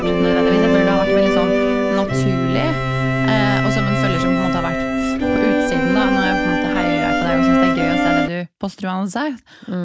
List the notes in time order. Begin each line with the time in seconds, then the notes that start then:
0.00 F3 C4 A4 D5
1.02 G3 B3 G4
2.08 C3 C4 E5
4.16 C4
5.19 B3 D4 G5
5.69 C4
6.22 D4
6.75 F5
7.26 C4 E5
7.75 D4 F5